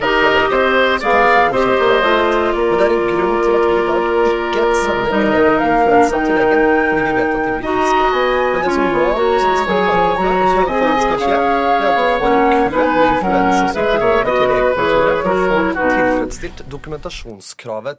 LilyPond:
<<
  \new Staff \with { instrumentName = "flute" } { \time 4/4 \tempo 4 = 118 dis''2 f''4 dis''4~ | dis''4 d''2.~ | d''2 dis''4 f''4 | g''2. ais''4 |
gis''2 ais''4 gis''4 | ais''4 gis''4 f''2 | fis''4 gis''4 fis''4 e''4 | dis''4 cis''2 b'4 | }
  \new Staff \with { instrumentName = "oboe" } { \time 4/4 ais'4 c''4 d''4 c''4~ | c''4 ais'2.~ | ais'1~ | ais'2. dis''4~ |
dis''4 cis''2.~ | cis''4 dis''4 cis''2~ | cis''4 b'4 ais'4 b'8 cis''8 | dis''8 b'4. ais'4 fis'4 | }
  \new Staff \with { instrumentName = "clarinet" } { \time 4/4 g'2 gis'4 g'4 | f'1~ | f'2 dis'4. d'8 | dis'2. fis'4~ |
fis'4 f'4 fis'4 gis'4 | fis'4 gis'16 dis'16 gis'2~ gis'8 | cis'4 dis'4 cis'4 gis'4 | fis'4 gis'4 fis'8 e'8 dis'4 | }
  \new Staff \with { instrumentName = "bassoon" } { \time 4/4 dis'4 c'4 b4 c'8 ais8 | a4 ais2.~ | ais4. gis8 g8 dis8 ais4 | dis2. dis'4 |
b4 cis'8 b8 ais8 gis8 fis8 f8 | fis4 c'4 cis'4. b8 | ais4 b4 fis4 gis8 ais8 | b4 e4 fis4 b,4 | }
>>